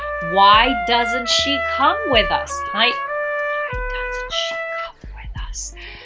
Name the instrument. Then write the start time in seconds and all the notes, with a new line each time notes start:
trumpet
0.00 D5
0.63 F5
1.24 E5
1.83 D5
2.48 C#5
3.07 D5
3.68 B4
4.30 E5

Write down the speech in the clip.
Why doesn't she come with us? はい。Why doesn't she come with us?